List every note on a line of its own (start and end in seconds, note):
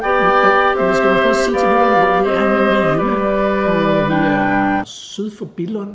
0.00 0.73 B3
0.00 4.09 G4
0.00 0.76 D5
0.00 0.74 G5
0.73 1.48 C4
0.73 1.51 C5
0.73 1.49 E5
1.52 2.24 B3
1.52 2.23 D5
1.52 2.25 F5
2.23 2.98 C4
2.23 2.97 C5
2.23 2.98 D#5
2.97 4.84 G3
2.97 4.82 B4
2.97 4.09 D5
4.09 4.83 D4
4.09 4.83 G5